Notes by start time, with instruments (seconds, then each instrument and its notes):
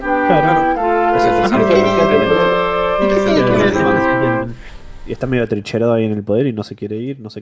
0.00 bassoon B3, clarinet D4, oboe G4, flute G5
0.41 clarinet E4
0.75 bassoon A3, clarinet F4, oboe A4, flute F5
1.12 oboe B4
1.50 bassoon G3, clarinet G4, oboe C5, flute E5
2.24 bassoon F3, clarinet A4, flute D5
2.98 bassoon G3, clarinet G4
3.35 oboe B4
3.55 clarinet F4
3.71 bassoon C3, clarinet E4, oboe G4, flute C5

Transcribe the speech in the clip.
Claro, Claro. es el presidente. Independiente. ¿Y qué Es tiene que ver con. Y está medio trincherado ahí en el poder y no se quiere ir, no se